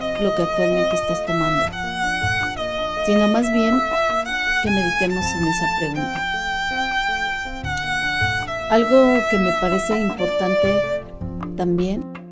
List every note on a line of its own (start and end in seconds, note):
0.00 1.27 D#5
1.27 1.69 E5
1.72 2.56 F#5
2.56 3.40 D#5
3.43 4.25 E5
4.25 4.66 F#5
4.66 5.08 G#5
5.09 5.94 A5
5.95 7.63 G5
7.63 8.47 F#5
8.47 10.16 E5
10.18 11.02 D5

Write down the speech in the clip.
lo que actualmente estás tomando, sino más bien que meditemos en esa pregunta. Algo que me parece importante también